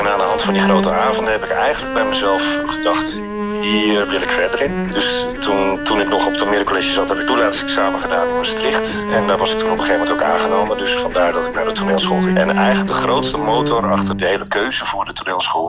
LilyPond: \new Staff \with { instrumentName = "cello" } { \time 4/4 \tempo 4 = 135 ais4 g4 a4 ais4 | c'4 d'4 dis'4 gis4~ | gis4 cis'8 b8 ais8 fis8 b4 | cis'4 d'2 cis'4 |
d'4 cis'4 b4 a4 | gis4 a4 d'4 a4 | b4 c'8 b8 a8 g8 fis4 | g4 c4 d4 g,4 | }